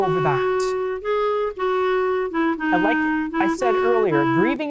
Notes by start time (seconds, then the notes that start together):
0.00 F#4
1.01 G#4
1.56 F#4
2.30 E4
2.57 D#4
3.30 E4
3.58 F#4
4.07 E4